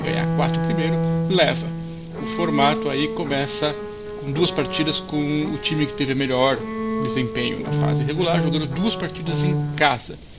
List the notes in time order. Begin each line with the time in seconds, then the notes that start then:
0.00 E3
2.17 A3
3.27 G#3
4.39 F#3
5.44 G#3
6.58 A3
7.66 D3
8.19 E3
8.76 F#3
9.27 D3